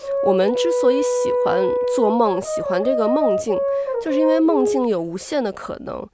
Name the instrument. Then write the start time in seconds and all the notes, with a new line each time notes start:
horn
0.00 C#5
0.40 B4
2.21 C#5
2.44 D#5
2.63 C#5
2.83 D#5
3.46 C#5
3.85 C5
3.94 A#4
4.07 C5
4.44 G#4